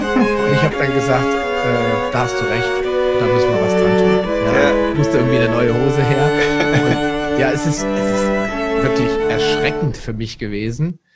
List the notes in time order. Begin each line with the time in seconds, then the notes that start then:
0.00 G#3 G#4 C5 F#5
0.20 G#5
0.36 F#5
0.72 C#4 C#5 F5
1.41 B3
2.11 A#3 F#4 F#5
2.83 B3 B4 D5
3.52 F#3 A4
4.24 G#3 E4 B4
4.94 A3 A4 C#5
5.65 D3 D4 F#5
7.76 G3 B4 E5
8.48 A3 C#4 A4
9.18 D3 A3 F#5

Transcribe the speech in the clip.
Und ich habe dann gesagt, äh, da hast du recht, da müssen wir was dran tun. Ja, ja. musste irgendwie eine neue Hose her. Und ja, es ist, es ist wirklich erschreckend für mich gewesen.